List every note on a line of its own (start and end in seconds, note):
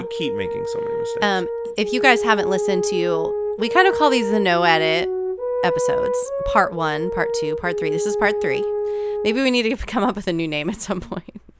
0.00 1.78 A#4
1.78 3.57 G#4
3.57 4.47 A#4
4.48 5.37 F#4
5.38 6.24 B4
6.24 6.69 C#5
6.73 7.62 A#4
7.62 9.39 G#4